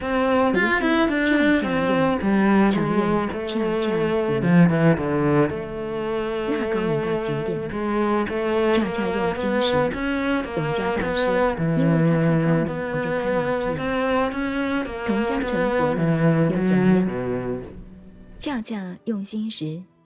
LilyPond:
\new Staff \with { instrumentName = "cello" } { \time 4/4 \tempo 4 = 109 c'4 f'8 e'8 d'4 c'4 | g4 gis4 a2 | f8 e8 d4 a2~ | a2 gis4 a4 |
ais4 b4 cis'4 ais4 | b4 e2 b4~ | b4 c'4 cis'4 ais4 | b4 e4 fis4 b,4 | }